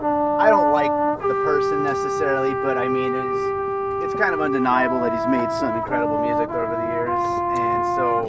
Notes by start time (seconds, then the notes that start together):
0.00 D4
1.20 G4
4.70 E4
5.89 D4
6.48 E4
7.06 F4